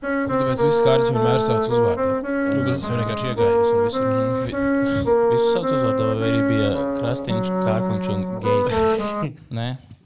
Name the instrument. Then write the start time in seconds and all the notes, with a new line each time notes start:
bassoon
0.02 C#4
0.28 C4
0.57 A#3
1.12 A3
1.68 A#3
1.96 C4
2.22 C#4
2.81 G#3
3.36 A#3
3.91 C4
4.51 C#4
5.04 A#3
5.61 C4
6.19 C#4
6.71 C#3
7.28 F#3
8.42 B3
8.69 A3
8.97 G#3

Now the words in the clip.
Un tāpēc visas kārļus vienmēr sauc uzvārdā. Nu, tas jau vienkārši iegājies un viss ir. Mhm. Vi- Visus sauc uzvārdā, vai arī bija krastīņš, kārkliņš un gejs. Nē,